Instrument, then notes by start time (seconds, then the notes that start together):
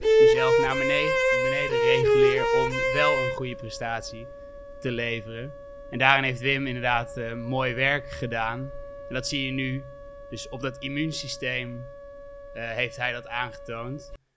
violin
0.03 A4
0.35 A#4
0.70 C5
1.69 A#4
2.03 G#4
2.36 A#4
2.70 C5
3.37 C#5